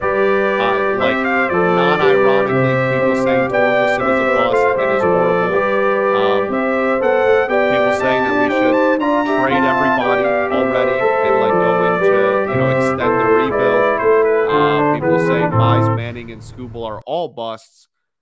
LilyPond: <<
  \new Staff \with { instrumentName = "trumpet" } { \time 4/4 \tempo 4 = 120 d''2 e''8 f''8 d''4~ | d''4 e''4. f''8 g''4 | e''4 f''8 e''8 d''2~ | d''4 e''4 fis''4 g''4 |
a''4 g''8 a''8 ais''4 a''4 | g''8 f''8 e''2 d''4~ | d''4 e''4 c''4 d''4 | c''8 b'8 c''4 b'4 a'4 | }
  \new Staff \with { instrumentName = "horn" } { \time 4/4 b'2 c''2 | b'4 c''2 d''4 | c''2. b'4~ | b'4 c''2 d''4 |
dis''8 d''8 c''4 d''8 e''8 f''8 e''8 | d''4 c''2. | b'4 c''4 e'4 b'4 | a'2 gis'4 e'4 | }
  \new Staff \with { instrumentName = "trombone" } { \time 4/4 g'2. a'4 | g'1~ | g'4 f'8 g'8 a'4 g'4~ | g'2 a'4 g'4~ |
g'2 f'8 g'8 f'4 | g'2 a'2 | g'2 a'4 e'4~ | e'4 f'8 d'8 b8 c'16 d'16 c'4 | }
  \new Staff \with { instrumentName = "tuba" } { \time 4/4 g2 c'4 f4 | g4 c4 c'4 b4 | c'8 b8 a8 g8 f4 g4~ | g4 c'4 b8 a8 b4 |
c'8 d'8 dis'4 d'4 c'4 | b4 c'8 b8 a8 g8 f4 | g4 c8 c'8 b8 a8 gis4 | a4 d4 e4 a,4 | }
>>